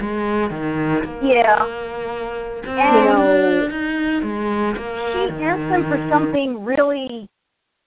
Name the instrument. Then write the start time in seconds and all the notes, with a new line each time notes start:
cello
0.00 G#3
0.50 D#3
1.04 A#3
2.66 C4
3.17 D4
3.70 D#4
4.22 G#3
4.76 A#3
5.29 D#3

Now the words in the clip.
Yeah. And you know, she asked them for something really